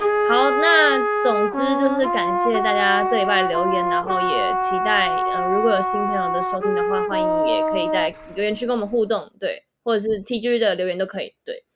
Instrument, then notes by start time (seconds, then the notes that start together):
trombone
0.00 G#4
1.53 C#4
2.02 F4
2.53 F#4
3.53 F4
4.07 F#4
6.60 G#4
7.10 D#4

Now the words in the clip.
好，那总之就是感谢大家这礼拜留言，然后也期待呃，如果有新朋友的收听的话，欢迎也可以在留言区跟我们互动，对，或者是 TG 的留言都可以，对。